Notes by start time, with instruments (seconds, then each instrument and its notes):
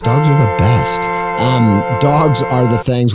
0.01 bassoon F3, saxophone A4, flute C5, trumpet F5